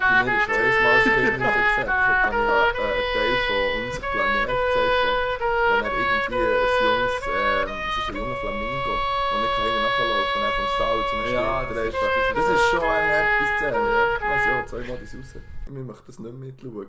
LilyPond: \new Staff \with { instrumentName = "oboe" } { \time 4/4 \tempo 4 = 131 fis'8 gis'8 a'2 gis'4 | fis'4 ais'4 b'2~ | b'8. cis''4 b'2 ais'16~ | ais'8. cis''4 b'2 cis''16~ |
cis''8. dis''4 cis''2~ cis''16~ | cis''1~ | cis''2 c''4 ais'4 | gis'2 ais'4 gis'4 | }